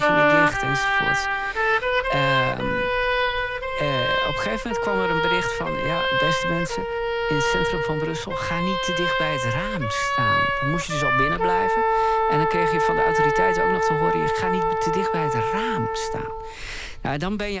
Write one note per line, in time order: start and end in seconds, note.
0.00 0.51 D4
0.51 1.54 G4
1.54 1.80 A4
1.81 2.03 B4
2.03 2.55 C5
2.58 3.61 B4
3.61 4.64 C5
4.68 5.65 A#4
5.65 6.68 C5
6.69 8.24 A#4
8.29 9.79 C5
9.79 10.83 C#5
10.89 11.38 D5
11.38 16.56 A4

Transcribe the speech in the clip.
gingen dicht enzovoort. Uh, op een gegeven moment kwam er een bericht van: ja, beste mensen in het centrum van Brussel, ga niet te dicht bij het raam staan. Dan moest je dus al binnen blijven. En dan kreeg je van de autoriteiten ook nog te horen: je gaat niet te dicht bij het raam staan. Nou, dan ben je